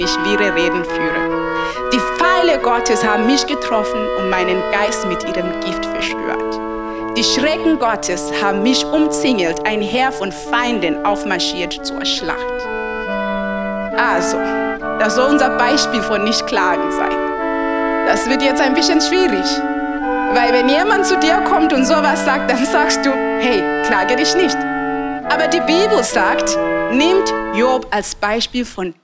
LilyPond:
<<
  \new Staff \with { instrumentName = "flute" } { \time 4/4 \tempo 4 = 69 b'4. cis''8 dis''8 e''8 fis''4 | dis''2 e''4 cis''4~ | cis''4 fis''2.~ | fis''2. e''4~ |
e''4 d''2. | e''4 fis''2 g''4 | fis''4 e''2 fis''4~ | fis''4 e''4 d''4 cis''4 | }
  \new Staff \with { instrumentName = "oboe" } { \time 4/4 fis'4 gis'8 ais'8 b'4 cis''4 | b'2. a'4~ | a'1~ | a'2 b'2 |
a'8 g'8 fis'2 a'4~ | a'2. b'4 | fis'4 b'4 a'2~ | a'4 gis'8 a'8 b'8 gis'8 a'4 | }
  \new Staff \with { instrumentName = "clarinet" } { \time 4/4 dis'4 e'4 fis'2~ | fis'2 e'2~ | e'4 d'2.~ | d'1 |
cis'4 a2 fis'4 | e'4 d'2.~ | d'2 cis'4 d'4 | cis'4 b4 e'2 | }
  \new Staff \with { instrumentName = "bassoon" } { \time 4/4 b4 e4 b4 ais4 | b4 a4 gis4 a4 | a,4 d2. | d'4. cis'8 b8 a8 g4 |
a4 d2 d'4 | cis'4 d'4 cis'4 b4 | a4 g4 a4 d4~ | d4 e8 fis8 gis8 e8 a4 | }
>>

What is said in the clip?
ich wirre Reden führe. Die Pfeile Gottes haben mich getroffen und meinen Geist mit ihrem Gift verstört. Die Schrecken Gottes haben mich umzingelt, ein Heer von Feinden aufmarschiert zur Schlacht. Also, das soll unser Beispiel von Nicht-Klagen sein. Das wird jetzt ein bisschen schwierig, weil wenn jemand zu dir kommt und sowas sagt, dann sagst du, hey, klage dich nicht. Aber die Bibel sagt, nehmt Job als Beispiel von